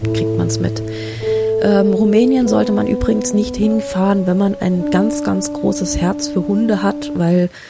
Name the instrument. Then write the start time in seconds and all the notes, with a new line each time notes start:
tuba
0.00 A2
1.19 A3
2.42 B3
3.61 C#4
4.78 D4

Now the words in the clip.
kriegt man es mit. Ähm, Rumänien sollte man übrigens nicht hinfahren, wenn man ein ganz, ganz großes Herz für Hunde hat, weil